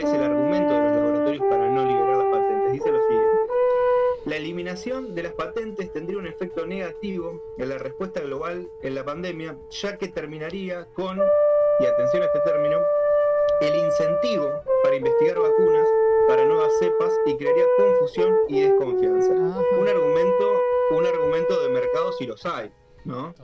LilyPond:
\new Staff \with { instrumentName = "horn" } { \time 4/4 \tempo 4 = 86 d'2 g'2 | a'4 b'4 a'2~ | a'1~ | a'1 |
d''1~ | d''4 c''8 ais'8 a'2~ | a'4 b'4 a'8 g'8 fis'4 | b'1 | }